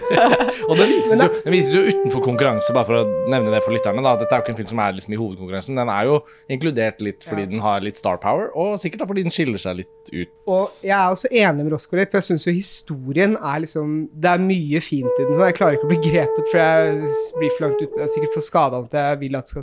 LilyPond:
\new Staff \with { instrumentName = "horn" } { \time 4/4 \tempo 4 = 104 b'4 a'4. g'4. | d''4 c''2 d''4 | a'1~ | a'1~ |
a'1~ | a'1~ | a'2 b'4 a'4~ | a'4 gis'8 a'8 b'8 gis'8 a'4 | }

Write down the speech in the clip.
og den vises, jo, den vises jo utenfor konkurranse, bare for å nevne det for lytterne. da. Dette er jo ikke en film som er liksom i hovedkonkurransen. Den er jo inkludert litt fordi Ja. den har litt star power, og sikkert da fordi den skiller seg litt ut. Og jeg er også enig med Roscoe litt, for jeg syns jo historien er liksom Det er mye fint i den. sånn. Jeg klarer ikke å bli grepet, for jeg blir for langt ut Jeg er sikkert for skada at jeg vil at det skal,